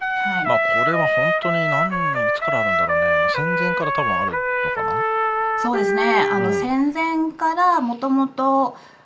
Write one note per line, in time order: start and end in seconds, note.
0.00 0.45 F#5
0.45 0.92 E5
0.92 1.40 D#5
1.42 1.90 E5
1.90 2.14 C#5
2.14 2.38 D5
2.40 2.88 E5
2.88 3.34 D5
3.34 3.81 B4
3.81 4.29 C#5
4.32 4.76 B4
4.76 5.72 A4
5.73 6.69 G4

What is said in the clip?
はい、まあこれは本当に何年いつからあるんだろうね。もう戦前から多分あるのかなそうですね。あの、うん。戦前からもともと